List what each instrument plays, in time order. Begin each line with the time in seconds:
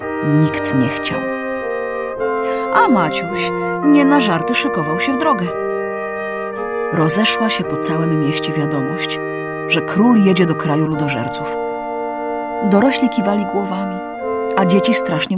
0.00 tuba D#4, trombone G4, horn A#4, trumpet D#5
0.53 tuba D4
1.09 tuba C4, horn C5
1.61 tuba A#3
2.17 tuba A3, trombone C4, trumpet F5
2.74 tuba G3
3.27 tuba F3, trombone F4, horn A#4
3.81 horn A4, trumpet D#5
4.35 tuba A#3, horn A#4, trumpet D5
5.44 tuba G3, trombone G4, trumpet D#5
6.51 tuba A#3, trombone G#4, trumpet D5
7.10 trombone F4
7.62 tuba D#3, trombone G4, trumpet D#5
10.90 tuba A#3, trombone D4, trumpet F5
14.17 tuba A3, trombone C4, horn C5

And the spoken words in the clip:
nikt nie chciał. A Maciuś nie na żarty szykował się w drogę. Rozeszła się po całym mieście wiadomość, że król jedzie do kraju ludożerców. Dorośli kiwali głowami, a dzieci strasznie